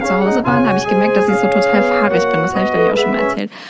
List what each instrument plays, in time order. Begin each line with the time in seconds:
0.00 tuba C#4, trombone C#4, horn G#4, trumpet F5
0.21 trombone D#4, trumpet F#5
0.44 tuba C#3, trombone F4, horn C#5, trumpet G#5
0.64 trombone F#4
0.84 tuba G#3, trombone G#4, horn C5
1.27 tuba C#4, horn C#5, trumpet F5
1.72 tuba B3
2.08 tuba A#3, trombone F#4, trumpet F#5
2.53 tuba B3, horn B4, trumpet D#5
2.73 tuba A3
2.91 tuba G#3, trombone B3, trumpet E5
3.18 trombone C#4